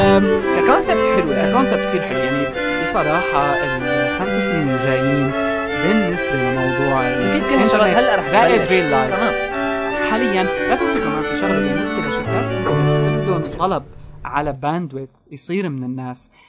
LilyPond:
<<
  \new Staff \with { instrumentName = "violin" } { \time 4/4 \tempo 4 = 142 b'8 a'8 g'4 c''4 d''4~ | d''4 e''4 f''4 g''4 | a''4 g''4 f''4 e''4~ | e''4. f''4 g''4 a''8~ |
a''8 g''8 f''8 e''4 d''4 e''8~ | e''8 fis''4 g''4 a''4.~ | a''8 g''2 fis''8 e''8 fis''16 g''16 | fis''4 e''8 d''2~ d''8 | }
  \new Staff \with { instrumentName = "clarinet" } { \time 4/4 g'8 fis'8 e'4 a'4 b'4~ | b'4 c''4 b'4 c''4~ | c''4 d''4 b'4 c''4~ | c''8 e''4 d''4 c''4.~ |
c''8 b'4 g'4 d''4 c''8~ | c''4. d''4 e''4 d''8 | c''8 b'4 a'4. b'4 | a'4 g'8 fis'2~ fis'8 | }
  \new Staff \with { instrumentName = "cello" } { \time 4/4 d'4 e'8 d'8 e'16 c'8. g'4~ | g'2 f'4 g'4 | f'4 d'4 g'2~ | g'8 a'2 g'4 f'8~ |
f'8 d'4 c'4 g'4.~ | g'8 a'4 g'2 fis'8~ | fis'8 g'8 fis'8 e'8 cis'8 d'4.~ | d'8 b8 cis'4 a2 | }
  \new Staff \with { instrumentName = "double bass" } { \time 4/4 g4 c'8 b8 a4 g4~ | g4 c'4 d'4 e'4 | f'4 b4 g4 c'4~ | c'8 cis'4 d'4 e'4 f'8~ |
f'8 b8 g8 c'4 b4 c'8~ | c'8 b8 a8 b4 cis'4 d'8~ | d'8 e'8 d'8 cis'8 a8 d'8 g4 | a4 a,4 d2 | }
>>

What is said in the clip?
ك concept حلو لأنه. ك concept كثير حلو. يعني بصراحة الخمس سنين الجايين بالنسبة لموضوع أكيد كل هالشغلات هلأ رح زائد real life تمام. حاليا لا تنسوا كمان في شغلة بالنسبة لشركات الإنترنت. بدهم طلب على bandwidth يصير من الناس.